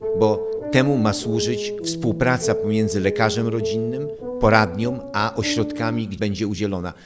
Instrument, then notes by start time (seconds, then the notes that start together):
tuba
0.00 A3
0.61 D4
1.22 G#3
1.79 E3
2.40 A3
2.99 G#3
3.58 A3
4.21 B3
4.82 C#4
5.41 D4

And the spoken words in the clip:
bo temu ma służyć współpraca pomiędzy lekarzem rodzinnym, poradnią, a ośrodkami będzie udzielona.